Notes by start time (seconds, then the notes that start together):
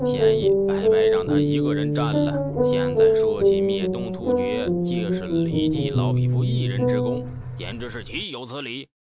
0.00 B3
0.18 A3
0.41 G3
0.82 A3
1.26 D3
2.12 D4
2.30 C#4
2.56 B3
2.94 A3
3.39 G3
3.80 F#3
4.26 B3
4.65 F3
5.08 F#3
5.28 E3
5.52 D#3
5.75 C#3
5.94 B2
6.79 B3